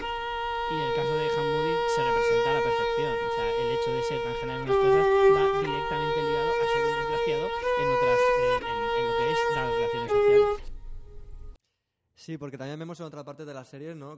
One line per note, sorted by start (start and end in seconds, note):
0.00 4.66 A#4
4.66 5.64 G4
5.65 7.62 A#4
7.62 8.61 B4
8.61 10.07 A#4
10.07 10.56 G#4